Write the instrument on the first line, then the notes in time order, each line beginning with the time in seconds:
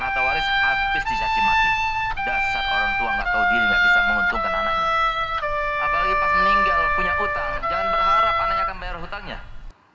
oboe
0.00 G5
1.05 A5
2.16 G5
3.24 F5
4.33 E5
5.41 D5
7.62 E5